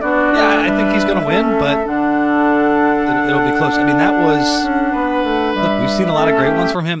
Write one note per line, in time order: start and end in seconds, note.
0.00 0.33 B3
0.00 1.24 D4
0.00 0.62 F#4
0.00 0.61 D5
0.33 0.64 A3
0.65 1.24 G3
0.65 1.26 B4
0.65 1.86 E5
1.24 1.85 A3
1.24 1.83 C#4
1.24 4.91 A4
1.83 3.70 D3
1.83 6.12 D4
1.83 5.54 F#5
3.70 4.61 D4
4.62 4.92 C#4
4.91 5.23 B3
4.91 6.13 B4
5.23 5.54 A3
5.54 6.11 G3
5.54 6.74 E5
6.11 6.73 A3
6.11 6.74 C#4
6.11 6.43 A4
6.43 6.74 G4